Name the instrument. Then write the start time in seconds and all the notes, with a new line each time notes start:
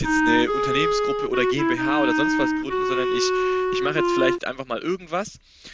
clarinet
0.02 D#4
0.45 G#4
1.30 F#4
1.55 E4
1.76 D#4
2.67 F#4
3.93 F4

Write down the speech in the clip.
jetzt eine Unternehmensgruppe oder GmbH oder sonst was gründen, sondern ich, ich mache jetzt vielleicht einfach mal irgendwas,